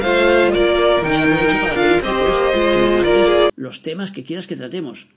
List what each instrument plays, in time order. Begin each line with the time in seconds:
0.00 cello A3, viola F4, violin C5 F5
0.52 cello A#3, violin A#4 D5
1.02 cello D#3, viola D#4, violin G5
1.51 cello D#4
1.74 cello D4, viola F4, violin F5
2.01 cello C4, viola G4, violin C5 D#5
2.28 cello A#3
2.53 cello G#3, viola F4
3.03 cello A#3, violin A#4 D5
3.27 violin G#4